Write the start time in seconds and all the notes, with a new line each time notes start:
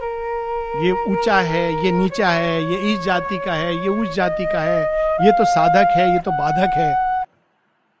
0.00 A#4
2.10 C#5
4.17 D#5
5.18 F5
6.24 F#5